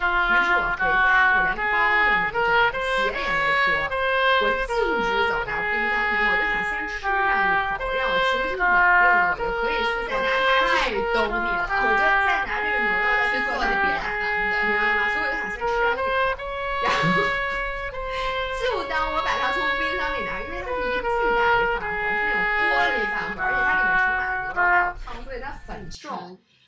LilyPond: \new Staff \with { instrumentName = "oboe" } { \time 4/4 \tempo 4 = 77 f'4 fis'4 gis'4 ais'8 c''8 | cis''4 c''4 ais'4 gis'4~ | gis'4 g'4 c''4 f'4 | ais'4 c''4 ais'8 f'8 g'4 |
gis'4. g'8 gis'2 | ais'8 c''8 cis''2 c''4 | cis''2~ cis''8 b'8 ais'4 | gis'2 fis'4. f'8 | }